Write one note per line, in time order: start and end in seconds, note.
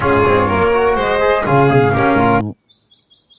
0.00 0.23 C#4
0.00 0.72 F4
0.00 0.47 G#4
0.00 0.97 C#5
0.27 0.49 C4
0.47 0.96 A#3
0.47 0.95 A#4
0.73 1.20 F#4
0.95 1.44 G#3
0.95 1.43 C5
0.95 1.46 D#5
1.20 1.44 G#4
1.44 1.94 C#3
1.44 1.68 F4
1.44 1.92 G#4
1.44 2.41 F5
1.68 1.92 G#4
1.93 2.41 C#4
1.93 2.17 G4
1.93 2.41 A#4
2.18 2.41 F4